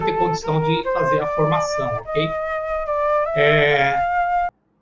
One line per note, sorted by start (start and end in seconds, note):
0.00 0.40 A4
0.42 0.83 A#4
0.84 1.19 C5
1.19 2.01 D5
2.04 2.86 D#5
2.86 3.25 D5
3.25 3.66 E5
3.70 4.49 F5